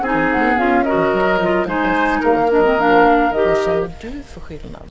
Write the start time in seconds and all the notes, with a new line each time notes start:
0.00 C4 D#4 G#4 G#5
0.32 F#5
0.57 C#4 F4 F5
0.83 F#4 A#4 D#5
1.13 F#3
1.42 F4
1.65 G#3 D#4 C5 G#5
2.20 A#3 A#4 F5
2.49 D4 D#5
2.64 C4
2.78 D4 F5
3.30 D#3 G4 D#5